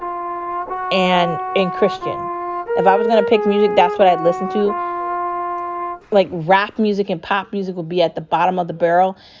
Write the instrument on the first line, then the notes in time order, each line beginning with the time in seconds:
trombone
0.00 F4
0.68 F#4
2.00 F4
2.66 A#4
3.32 G#4
3.98 F#4
4.67 F4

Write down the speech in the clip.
and and Christian. If I was gonna pick music, that's what I'd listen to. Like rap music and pop music would be at the bottom of the barrel.